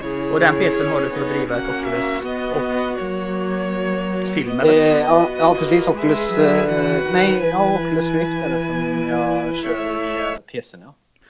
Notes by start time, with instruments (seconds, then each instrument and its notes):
0.00 cello C#3, viola E4, violin G#4 C#5
0.74 cello C#4
1.09 cello B3, viola D#4
1.47 cello A#3, viola C#4, violin F#4 F#5
1.84 violin E5
2.22 viola B3, cello B3, violin D#5
2.96 cello F#3, viola A#3, violin C#5
4.44 viola B3, cello B3, violin D#5
5.19 viola F#4, violin B4
5.57 cello A#3
5.92 cello G#3, viola G#4, violin E5
6.29 cello F#3
6.67 cello E3, viola F#4, violin F#5
7.03 cello D#3
7.40 cello E3, viola E4, violin G#5
9.62 cello A3, violin C#5 E5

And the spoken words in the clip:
Och den PCn har du för att driva ett Oculus och film eller? Eh, ja, ja, precis. Oculus... Eh, nej, ja, Oculus Rift är det som jag kör via PCn ja.